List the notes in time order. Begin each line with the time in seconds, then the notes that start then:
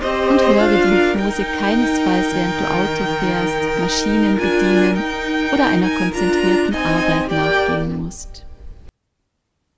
0.00 C4 G4 C5 D#5
0.58 D4 F4 F5
0.89 A#4
1.15 D#4 G5
2.31 D#3
3.79 D#4
4.37 D4 F4 G#5
4.93 D#4 G5
5.83 G#5
6.12 D4 F4 A#5
6.70 C4 D#4 D#5 G#5
7.27 A#3 G4 D5 G5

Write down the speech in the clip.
und höre die Hypnose keinesfalls während du Auto fährst, Maschinen bedienen oder einer konzentrierten Arbeit nachgehen musst.